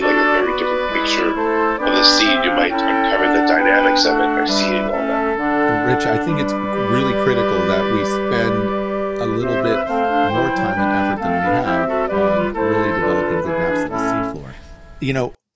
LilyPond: <<
  \new Staff \with { instrumentName = "flute" } { \time 4/4 \tempo 4 = 134 d''2. c''4 | d''4 e''8 f''8 g''4 fis''4 | g''4 fis''4 e''2 | fis''2 d''2~ |
d''1~ | d''4 e''4 f''4 g''4~ | g''4 f''4 e''4 d''4 | c''4 b'2 a'4 | }
  \new Staff \with { instrumentName = "oboe" } { \time 4/4 a'4 b'2 a'4 | g'2 a'2 | b'4 fis'4 b'4 a'4~ | a'2 b'2~ |
b'1~ | b'4 c''8 b'8 c''2 | b'4 a'4 g'8 a'8 b'4 | a'2 gis'4 e'4 | }
  \new Staff \with { instrumentName = "clarinet" } { \time 4/4 fis'2 e'2 | d'4 c'8 d'8 e'4 d'4~ | d'2. cis'4 | d'2. g'4~ |
g'1~ | g'2 c'8 d'8 e'4 | d'4 c'8 d'8 e'8 fis'8 g'8 f'8 | e'4 f'4 e'8 d'8 cis'4 | }
  \new Staff \with { instrumentName = "bassoon" } { \time 4/4 d'4 b4 gis4 a4 | b4 c'4 cis'4 d'4 | b4 a4 g4 a4 | d2 g2~ |
g1~ | g4 c'4 a4 e8 fis8 | g4 a8 b8 c'4 g4 | a4 d4 e4 a,4 | }
>>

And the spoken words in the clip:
like a very different picture of the seed. You might uncover the dynamics of it by seeing all that. Rich, I think it's really critical that we spend a little bit more time and effort than we have on really developing good maps of the seafloor. You know,